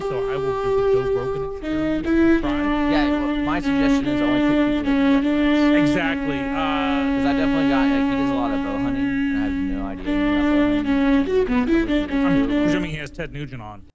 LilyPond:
\new Staff \with { instrumentName = "viola" } { \time 4/4 \tempo 4 = 149 g'1 | dis'4 e'4 d'2~ | d'4 cis'4 d'2 | cis'4 d'2 cis'4~ |
cis'1~ | cis'1~ | cis'4 d'2 cis'4 | fis'8 b8 e'8 d'8 cis'4 d'4 | }